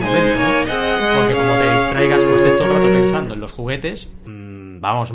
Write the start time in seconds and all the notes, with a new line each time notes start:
0.00 G#3 D#4 C5 G#5
0.34 A#3 C#5
0.65 C4 G#4 D#5 F#5
0.99 G#3
1.30 C#4 C#5 F5
1.94 C#3 F4 G#4 C#5
2.59 F#3 F#4 A#4